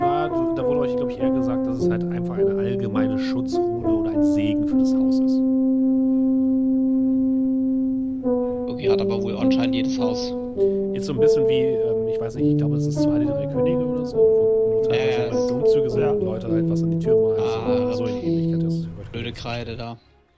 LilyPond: \new Staff \with { instrumentName = "tuba" } { \time 4/4 \tempo 4 = 102 f'8 e'8 b4 c'4 f4 | g4 c'4 f'8 e'8 d'4 | c'1~ | c'2 b4 g4 |
c'4 b4 g4 a4~ | a4 d4 d'8 cis'8 b4 | a2 b8 a8 gis8 fis8 | e4 a4 b4 e4 | }